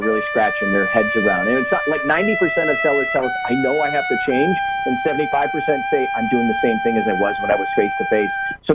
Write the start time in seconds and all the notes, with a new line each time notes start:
0.00 D5
2.12 E5
3.21 F#5
4.29 G5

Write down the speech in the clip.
really scratching their heads around. And it's not like 90% of sellers tell us, I know I have to change, and 75% say, I'm doing the same thing as I was when I was face to face. So